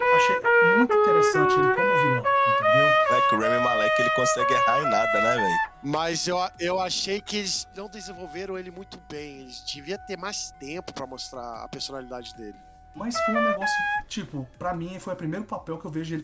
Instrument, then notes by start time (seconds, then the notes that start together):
trumpet
0.00 B4
0.44 A#4
0.89 G#4
1.33 F#4
1.76 B4
2.23 C#5
2.62 D#5
3.05 C#5
3.41 D#5
4.38 C#5
4.83 E5
5.36 A5
5.68 F#5
13.13 E5
13.34 D5
13.60 G#5